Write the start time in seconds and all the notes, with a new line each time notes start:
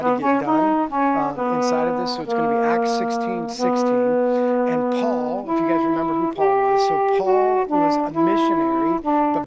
0.01 B3
0.20 C#4
0.45 D#4
0.88 C#4
1.34 B3
2.24 A#3
3.56 B3
5.44 E4
6.35 G4
7.22 F#4
7.66 D4
8.11 E4
9.01 D4